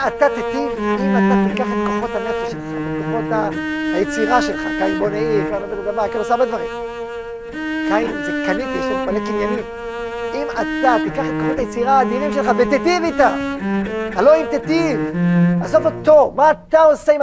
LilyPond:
\new Staff \with { instrumentName = "cello" } { \time 4/4 \tempo 4 = 119 ais4. gis8 g4 gis4 | ais4 dis2 dis'4 | d'4 dis'4 dis4 ais4~ | ais2. dis'4 |
d'4 c'4 gis4 ais4~ | ais4 dis'4 dis4 gis4~ | gis2 cis'4 g8 a8 | ais4 dis4 f4 ais,4 | }